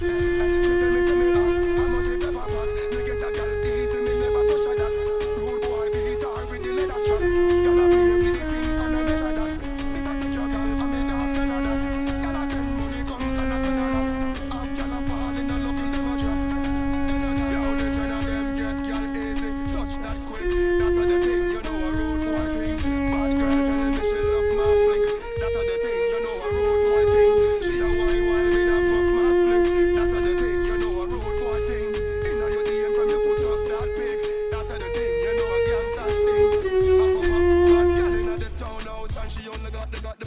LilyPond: \new Staff \with { instrumentName = "viola" } { \time 4/4 \tempo 4 = 50 f'2 gis'2~ | gis'4. fis'16 gis'16 f'4 dis'4 | cis'2. c'4 | cis'1~ |
cis'4 f'4 dis'4 cis'4 | gis'4 ais'4 gis'4 f'4~ | f'2 gis'2~ | gis'4 ais'4 gis'8 fis'8 f'4 | }